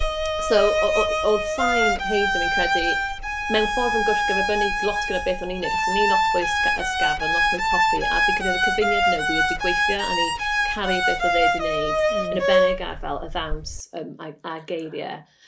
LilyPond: \new Staff \with { instrumentName = "violin" } { \time 4/4 \tempo 4 = 150 dis''1 | f''4 g''2. | gis''1~ | gis''2 a''2 |
gis''4 fis''4 gis''4 a''4 | gis''4 fis''4 f''4 fis''4 | gis''4 ais''4 gis''4 fis''4 | f''4 dis''2 cis''4 | }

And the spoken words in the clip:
So, oedd sain Hayden yn credu mewn ffordd yn gwrthgyferbynnu lot gyda beth o'n i'n neud, achos o'n i'n lot fwy ysgafn, lot mwy popi, a fi'n credu y cyfuniad nhw wedi gweithio a ni caru beth oedd e wedi wneud, mm. yn y benig ar fel y ddawns um, a, a geiriau.